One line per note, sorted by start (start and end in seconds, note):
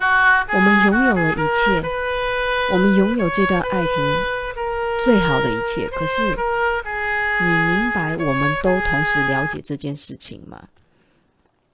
0.00 0.44 F#4
0.48 0.91 G#4
0.91 1.14 F#4
1.15 1.36 G#4
1.36 1.82 A#4
1.82 3.18 B4
3.18 3.63 C#5
3.63 4.54 B4
4.56 5.91 A#4
5.91 6.36 C5
6.36 6.82 A#4
6.85 8.18 G#4
8.18 8.64 C#5
8.65 9.56 G#4